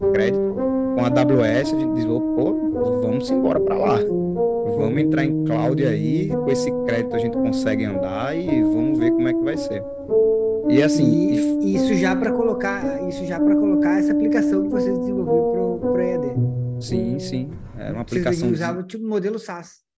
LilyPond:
\new Staff \with { instrumentName = "tuba" } { \time 4/4 \tempo 4 = 110 g4 c'4 d'4 dis'4~ | dis'4 b4 c'8 g8 gis8 f8 | ais4 dis2~ dis8 b8~ | b4 ais8 c'4 cis'4 dis'8~ |
dis'8 e'4 cis'4 a4 d'8~ | d'4. c'4 b4 cis'8~ | cis'8 d'2~ d'8 b4 | ais4 b4 b,4 fis4 | }